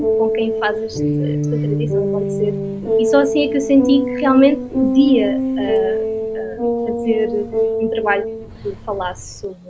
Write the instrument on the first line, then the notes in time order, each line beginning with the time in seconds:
tuba
0.00 A3
0.95 D3
1.88 G3
2.85 A3
3.77 B3
4.73 C4
5.65 A3
6.57 A#3
7.51 A3